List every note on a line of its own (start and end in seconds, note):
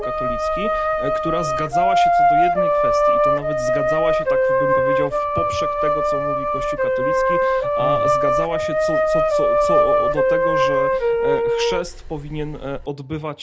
0.00 1.69 D#5
1.71 2.55 F5
2.55 3.39 D5
3.40 4.24 D#5
4.25 5.09 C5
5.10 6.77 D5
6.77 7.61 C5
7.61 8.46 D5
8.48 9.30 D#5
9.30 10.14 D5
10.15 10.99 C5
10.99 11.83 A#4